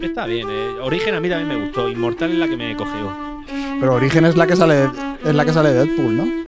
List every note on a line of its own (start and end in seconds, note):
0.00 0.20 E4
0.24 0.41 F4
0.41 0.84 G4
0.86 1.29 A4
1.31 1.73 D4
1.73 1.94 G4
1.95 2.17 F4
2.18 2.58 E4
2.58 3.45 D4
3.47 3.90 C#4
3.91 4.11 D4
4.11 4.29 E4
4.29 4.72 F#4
4.77 4.94 D4
4.94 5.16 C#4
5.21 5.59 B3
5.59 6.46 E4